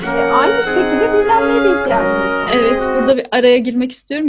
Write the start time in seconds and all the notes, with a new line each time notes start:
0.00 A#3 C#4 A#4 F#5
0.62 C4 D#4 G#4
1.26 C#4 F5
1.89 F#3 A#4 D#5
2.49 G#3 C4 G#4
2.79 F#4